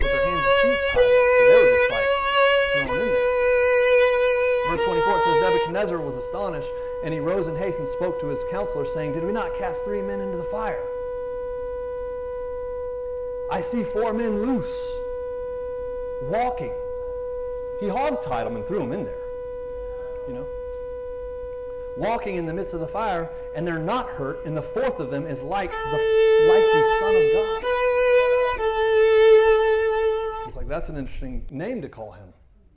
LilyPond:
\new Staff \with { instrumentName = "violin" } { \time 4/4 \tempo 4 = 63 cis''4 b'4 cis''4 b'4~ | b'4 ais'4 b'2~ | b'1~ | b'1~ |
b'1~ | b'1~ | b'2. a'4~ | a'4 b'4 a'2 | }